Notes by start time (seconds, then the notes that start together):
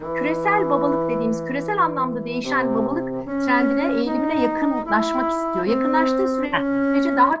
0.00 E3
2.42 C3
3.25 C#4
4.05 D#4
4.85 E4
5.66 C4
6.50 C#4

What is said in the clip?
küresel babalık dediğimiz küresel anlamda değişen babalık trendine, eğilimine yakınlaşmak istiyor. Yakınlaştığı sürece daha